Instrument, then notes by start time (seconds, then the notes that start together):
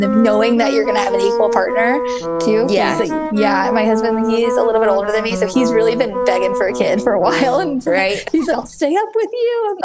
bassoon
0.00 C4
0.55 C#4
0.82 B3
1.08 A#3
1.66 B3
2.20 E3
2.78 E4
3.08 D#4
3.34 C#4
3.61 B3
3.85 A3
4.41 B3
4.70 A3
5.00 G#3
5.29 F#3
5.52 E3
6.11 B3
6.66 B2
7.19 E3